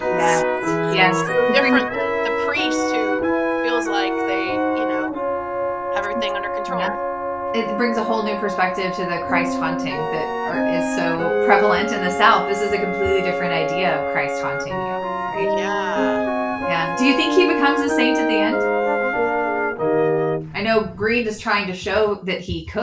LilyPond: <<
  \new Staff \with { instrumentName = "trumpet" } { \time 4/4 \tempo 4 = 94 b'4. cis''8 dis''4 e''4 | fis''4 gis''4 fis''2 | gis''1~ | gis''2.~ gis''8 ais''8~ |
ais''8 gis''4 fis''4 f''4.~ | f''2. ais''4~ | ais''4 gis''2. | g''4 f''2 dis''4 | }
  \new Staff \with { instrumentName = "horn" } { \time 4/4 fis'4 gis'8 ais'8 b'4 ais'4 | b'2 ais'4 c''4 | cis''1~ | cis''1~ |
cis''8 dis''4 c''4 cis''4.~ | cis''1 | dis''2 cis''8 b'8 ais'4~ | ais'4 c''4 ais'8 gis'8 g'4 | }
  \new Staff \with { instrumentName = "trombone" } { \time 4/4 dis'4 e'4 fis'4 e'4 | fis'4 e'4 fis'2 | f'1~ | f'2.~ f'8 fis'8~ |
fis'8 dis'4 gis'2~ gis'8~ | gis'2. fis'8 f'8 | dis'4 gis'8 fis'8 f'2 | dis'4. d'16 c'16 d'4 ais4 | }
  \new Staff \with { instrumentName = "tuba" } { \time 4/4 b4 e4 b4 cis'4 | dis'4 e'2 dis'4 | cis'1~ | cis'2~ cis'8 c'4 ais8~ |
ais8 c'4 gis4 cis'4.~ | cis'2. fis4 | g4 c'4 cis'4 d'4 | dis'4 gis4 ais4 dis4 | }
>>